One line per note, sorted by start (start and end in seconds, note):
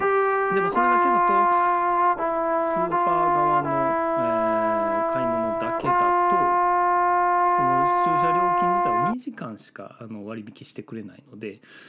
0.00 0.72 G4
0.75 2.18 F4
2.18 2.91 E4
2.91 3.64 F4
3.64 5.83 E4
5.85 9.14 F4